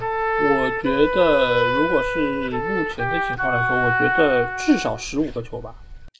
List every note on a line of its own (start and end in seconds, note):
0.00 0.84 A4
0.84 2.51 B4
2.51 2.93 A4
2.98 3.37 G4
3.37 5.06 F#4